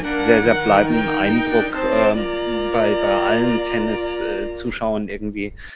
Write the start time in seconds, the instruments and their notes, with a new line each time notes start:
0.00 cello A#3, viola D4, violin A#4 F#5
0.43 cello D#3, viola D#4
0.88 violin G5
1.30 cello D#4
1.49 cello D4
1.72 cello C4, violin C5 A5
2.13 cello A#3, viola F4, violin D5 A#5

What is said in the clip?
sehr, sehr bleibenden Eindruck ähm, bei, bei allen Tennis-Zuschauern irgendwie